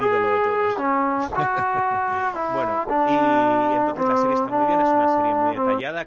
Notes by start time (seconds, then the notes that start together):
0.00 G#4
0.77 C#4
1.35 F#4
2.34 E4
2.88 D4
3.96 C4
4.49 D4
5.55 C4